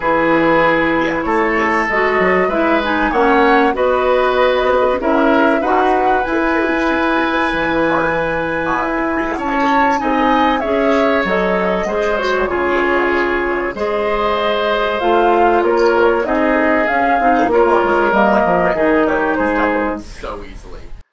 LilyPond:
<<
  \new Staff \with { instrumentName = "flute" } { \time 4/4 \tempo 4 = 96 b'2 cis''4 dis''4 | e''8 gis''8 fis''4 dis''2 | e''4 fis''4 gis''2~ | gis''2. a''4 |
gis''4 e''4 dis''4. cis''8~ | cis''2 dis''2 | f''4 cis''4 dis''4 f''4 | cis''4 dis''4. cis''8 c''4 | }
  \new Staff \with { instrumentName = "oboe" } { \time 4/4 gis'2 a'2 | b'4 cis''4 b'2 | ais'4 b'2.~ | b'2. cis''4 |
dis''4 cis''2 c''4 | gis'2 c''2~ | c''4 ais'4 gis'2 | ais'2 gis'8 g'8 gis'4 | }
  \new Staff \with { instrumentName = "clarinet" } { \time 4/4 e'2. fis'4 | e'8 dis'8 cis'4 fis'2 | e'4 fis'4 e'2~ | e'1 |
dis'4 gis'4 a'4 gis'8 fis'8 | f'2 gis'2 | f'2 dis'4 cis'8 dis'8 | f'4 ais4 dis'2 | }
  \new Staff \with { instrumentName = "bassoon" } { \time 4/4 e2 a4 gis8 fis8 | gis4 ais4 b2 | cis'4 dis'4 e'2 | e2 e'4 cis'4 |
c'4 cis'4 fis4 gis4 | cis2 gis2 | a4 ais4 c'4 cis'8 c'8 | ais8 gis8 g8 f8 dis4 gis4 | }
>>